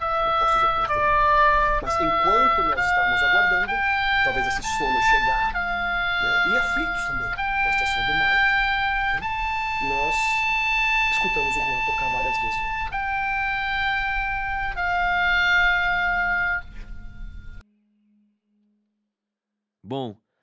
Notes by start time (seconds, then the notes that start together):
0.00 E5
0.88 D5
1.85 E5
2.76 F5
3.67 G5
4.63 A5
5.53 F5
7.37 G5
9.21 A5
12.91 G5
14.76 F5